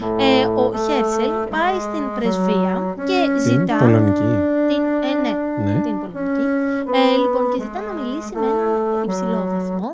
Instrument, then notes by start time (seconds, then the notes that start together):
bassoon
0.00 A2
0.72 A3
1.51 G#3
2.23 F#3
2.96 C#4
3.68 D4
6.13 C#4
6.85 B3
7.58 G#3
8.34 A3
9.06 F#3